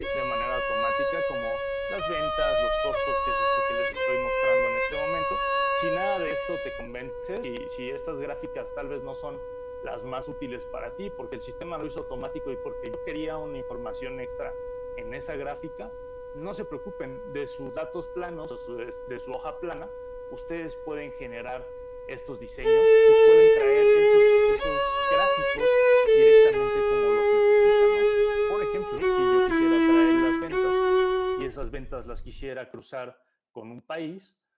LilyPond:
\new Staff \with { instrumentName = "violin" } { \time 4/4 \tempo 4 = 61 cis''2 dis''4 cis''4 | c''4 cis''2 b'4~ | b'1~ | b'1~ |
b'1~ | b'2. a'4 | gis'4 cis''4 b'8 a'8 gis'4~ | gis'4. fis'8 e'4 fis'4 | }